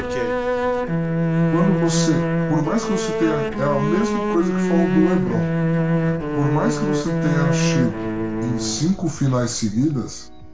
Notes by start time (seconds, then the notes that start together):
0.00 B3
0.87 E3
2.64 A3
3.53 G#3
4.38 F#3
5.32 E3
6.20 D3
7.05 E3
7.90 A2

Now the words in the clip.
Ok. Quando você, por mais que você tenha, é a mesma coisa que falam do LeBron. Por mais que você tenha chego em cinco finais seguidas,